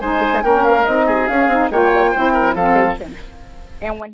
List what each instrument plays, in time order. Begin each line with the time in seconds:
0.00 bassoon G#3, saxophone D#4, oboe C5, flute G#5
0.42 bassoon A#3, saxophone C#4, oboe A#4, flute G5
0.64 flute F5
0.85 bassoon C4, saxophone D#4, flute D#5
1.06 oboe G#4
1.27 bassoon C#4, saxophone C#4, flute F5
1.47 bassoon C4, saxophone D#4
1.71 bassoon A#3, saxophone F4, oboe C#5, flute G5
2.11 saxophone E4, oboe C5
2.17 bassoon C4
2.33 oboe A#4
2.54 bassoon F3, saxophone C4, oboe A4, flute F5